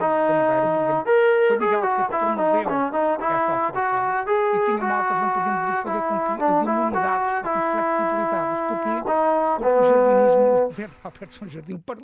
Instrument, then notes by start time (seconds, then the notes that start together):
trombone
0.00 D#4
1.05 A#4
1.59 G#4
1.82 F#4
2.11 E4
2.37 D#4
2.69 C#4
2.92 D#4
3.20 E4
3.75 F#4
4.26 G#4
4.80 F#4
5.86 E4
6.39 D4
6.65 E4
6.94 F#4
7.44 E4
9.07 D#4
9.63 B3